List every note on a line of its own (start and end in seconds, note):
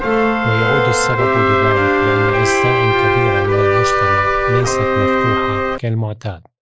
0.00 0.59 A3
0.00 1.17 A4
0.00 3.46 C5
0.00 1.17 F5
0.59 1.17 B3
1.17 1.73 C4
1.17 5.78 G4
1.17 1.74 E5
1.73 2.31 D4
1.73 2.32 F5
2.32 2.88 E4
2.32 3.48 G5
2.88 3.46 F4
3.47 4.62 G4
3.47 4.62 B4
3.47 4.63 D5
4.63 5.78 C4
4.63 5.78 C5
4.63 5.78 D#5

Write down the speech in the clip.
ويعود السبب لذلك بأن أجزاء كبيرة من المجتمع ليست مفتوحة كالمعتاد.